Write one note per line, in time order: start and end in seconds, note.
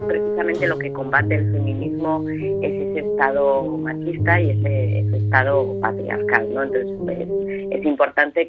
0.00 0.58 G#3
0.58 1.17 C#3
1.17 1.77 G#2
1.80 2.40 D#3
2.40 2.99 G3
2.99 3.56 G#3
3.56 4.16 D#3
4.17 5.50 G#2
5.50 6.08 G3
6.08 6.68 G#3
6.68 6.98 G3
6.99 7.27 F3
7.27 7.87 G3